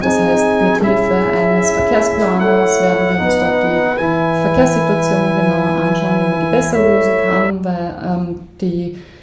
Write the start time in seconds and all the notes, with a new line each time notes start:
0.00 C4 D#4 G#4 G#5
0.82 C#4 E4 E5
2.39 A3 C#5 F#5
3.17 B3 D#4 B4
3.96 E3 E4 G#5
6.72 A3 C#5 E5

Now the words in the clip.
Das heißt, mit Hilfe eines Verkehrsplaners werden wir uns dort die Verkehrssituation genauer anschauen, wie man die besser lösen kann, weil ähm, die